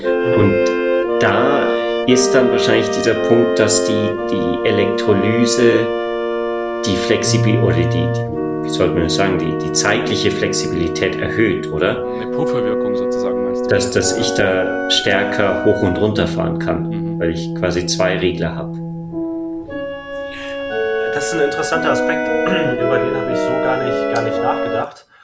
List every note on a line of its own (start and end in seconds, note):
0.00 1.03 A3
0.00 1.05 C4
0.00 2.06 F4
0.00 1.05 C5
1.03 2.07 A#3
1.03 3.12 A#3
1.03 2.07 D5
2.06 3.12 G3
2.06 3.09 G4
2.06 4.14 D#5
3.11 4.16 A3
3.11 4.16 C4
3.11 8.28 F4
4.16 11.90 A#3
4.16 7.24 A#3
4.16 8.28 D5
7.24 8.28 A#2
8.28 11.90 D#3
8.28 15.02 F#4
8.28 13.97 D#5
11.90 13.97 B3
11.90 13.94 B3
13.94 14.98 A#3
13.94 15.00 C#4
14.00 16.06 F#5
15.02 16.08 B3
15.02 16.06 D#4
15.02 19.67 B4
16.06 19.12 E3
16.06 21.72 E4
16.06 20.69 G#5
19.12 19.64 E4
19.67 20.70 C#4
19.67 21.74 C#5
20.69 21.73 A3
20.69 22.75 F#5
21.72 22.25 B3
21.72 22.74 D#4
21.72 23.29 B4
22.25 22.77 A#3
22.74 23.27 G#3
22.74 23.26 E4
22.74 24.84 E5
23.26 23.79 F#3
23.26 23.78 D#4
23.26 23.80 A#4
23.79 24.31 G#3
23.79 24.83 C#4
23.79 24.31 B4
24.31 24.84 A#3
24.31 24.83 C#5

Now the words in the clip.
Mhm. Und da ist dann wahrscheinlich dieser Punkt, dass die, die Elektrolyse, die Flexibilität oder die, die wie sollte man sagen, die, die zeitliche Flexibilität erhöht, oder? Eine Pufferwirkung sozusagen, meinst du? Dass, dass ich da stärker hoch und runter fahren kann, mhm. weil ich quasi zwei Regler habe. Das ist ein interessanter Aspekt, über den habe ich so gar nicht, gar nicht nachgedacht.